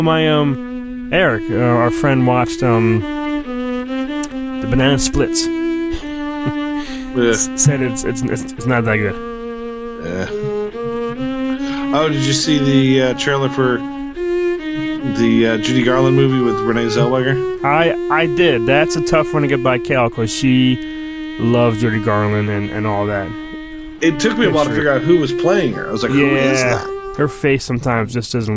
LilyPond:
\new Staff \with { instrumentName = "viola" } { \time 4/4 \tempo 4 = 70 b4. e'4. f'8 d'8 | b8 c'16 d'16 c'4 e'4 d'4 | c'2 ais2 | gis8 ais8 c'8 cis'8 dis'8 c'8 cis'4~ |
cis'8 f'8 dis'8 cis'8 dis'8 f'8 g'8 gis'8 | fis'8 f'2. dis'8~ | dis'1 | d'4 dis'8 f'8 g'2 | }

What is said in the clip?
my um, Eric, uh, our friend watched um, the Banana Splits. Yeah. Said it's it's it's, it's not that good. Yeah. Oh, did you see the uh, trailer for the uh, Judy Garland movie with Renee Zellweger? I I did. That's a tough one to get by Cal because she loves Judy Garland and, and all that. It took me a while to figure out who was playing her. I was like, who is yeah, that? her face sometimes just doesn't